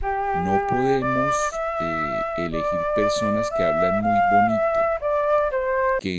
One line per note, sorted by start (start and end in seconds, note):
0.01 1.00 G4
1.00 1.50 D5
1.51 2.51 E5
2.51 3.50 D5
3.50 4.00 E5
4.01 4.48 F5
4.48 4.98 E5
5.00 5.50 D5
5.51 5.99 C5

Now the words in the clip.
No podemos eh, elegir personas que hablan muy bonito, que